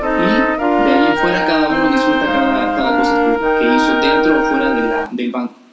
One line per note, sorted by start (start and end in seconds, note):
0.00 0.56 C4
0.00 0.58 D#4
0.00 0.57 A4
0.00 0.58 D#5
0.57 1.15 D4
0.57 1.15 F4
0.57 1.70 A#4
0.57 1.14 F5
1.14 2.84 D#4
1.14 1.68 D#4
1.14 2.25 G5
1.68 2.24 C4
1.68 2.82 C5
2.25 2.83 G#3
2.25 3.37 F5
2.82 3.39 A#3
2.82 3.38 D4
2.82 5.06 A#4
3.38 5.06 D#3
3.38 5.06 D#4
3.38 5.06 G5